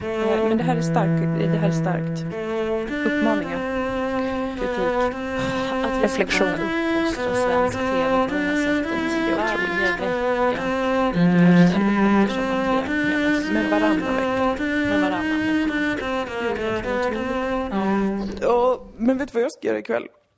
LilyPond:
\new Staff \with { instrumentName = "cello" } { \time 4/4 \tempo 4 = 105 a4 e2. | a4 d'4 c'2 | b4 c'2 d'8 e'8~ | e'8 b4 c'4 d'4 e'8~ |
e'8 f'4 b4 c'4 f8~ | f8 g4 c'4 d'4 dis'8~ | dis'8 c'4 d'4 dis'4 d'8 | c'8 ais8 a8 b8 c'4 g4 | }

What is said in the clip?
Eh, Men det här är starkt. Det här är starkt. Uppmaningar. Kritik. Att vi Reflektion. ska uppfostra svensk TV på det här sättet. Mm, det Varje otroligt. vecka blir det ju Varje inte eftersom att vi har PMS. Men jobbar. varannan vecka. Men varannan vecka. Det är ju egentligen otroligt. Ja. Ja, men vet du vad jag ska göra ikväll?